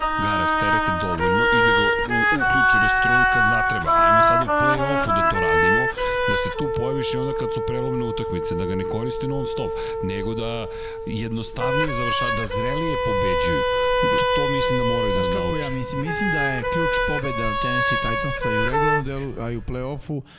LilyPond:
\new Staff \with { instrumentName = "oboe" } { \time 4/4 \tempo 4 = 101 dis'2 ais'4. gis'8 | fis'2~ fis'8 e'4 d'8 | cis'8 e'8 a'4 b'4 a'4~ | a'1~ |
a'2.~ a'8 b'8 | cis''4 b'2.~ | b'2. gis'4 | b'4 cis''2 b'8 a'8 | }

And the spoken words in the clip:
ga rasterete dovoljno i da ga u, uključe rastroju kad zatreba. Ajmo sada u play-offu da to radimo, da se tu pojaviš i onda kad su prelomne utakmice, da ga ne koristi non stop, nego da jednostavnije završava, da zrelije pobeđuju. To mislim da moraju da nauče. Kako ja mislim? Mislim da je ključ pobeda Tennessee Titansa i u regularnom delu, a i u play-offu